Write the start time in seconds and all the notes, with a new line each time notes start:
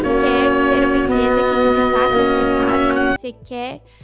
0.00 A#3 C#4 F#4 C#5
1.07 B3 D#5
2.10 A#3 C#4
2.66 E5
2.95 F#5